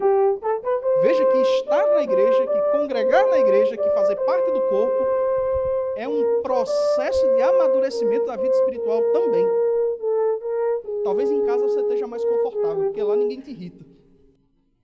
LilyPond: \new Staff \with { instrumentName = "horn" } { \time 4/4 \tempo 4 = 144 g'4 a'8 b'8 c''2 | d''4 c''4 d''4 c''4~ | c''4 d''4 c''2~ | c''2~ c''8 ais'4 c''8 |
d''4 c''2 ais'4 | c''4 ais'2. | a'4 ais'4 gis'2~ | gis'4 ais'4 gis'8 g'8 gis'4 | }